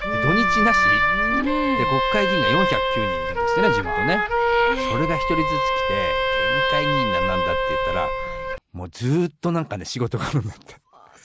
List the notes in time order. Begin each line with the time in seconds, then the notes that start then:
0.00 D5
1.45 C5
3.35 A#4
3.84 G#4
4.29 A#4
4.76 C5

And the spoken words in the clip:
で土日なし。うんで国会議員が409人いるんですってね自民党ね。それが一人ずつ来て県会議員なんなんだって言ったらもうずーっとなんかね仕事があるんだって